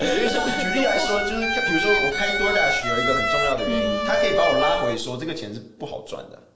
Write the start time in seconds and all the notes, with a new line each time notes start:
0.00 F#5
1.41 G5
2.11 F#5
2.82 E5
3.58 D5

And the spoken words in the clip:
举例来说，就是比如说我开 DoorDash 有一个很重要的原因，他可以把我拉回说这个钱是不好赚的。